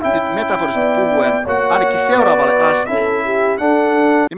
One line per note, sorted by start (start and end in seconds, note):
0.00 0.74 C#4
0.00 1.43 E4
0.00 0.71 E5
0.00 1.46 G5
0.74 1.46 B3
0.74 1.44 D5
1.44 2.15 A#3
1.44 2.87 F#4
1.44 2.15 C#5
1.44 2.17 F#5
2.15 2.86 B3
2.15 2.88 B4
2.15 2.85 D5
2.85 3.59 C#4
2.85 3.58 E4
2.85 3.24 A4
2.85 3.57 E5
3.24 3.60 G4
3.57 4.28 D4
3.57 4.28 A4
3.57 4.28 F#5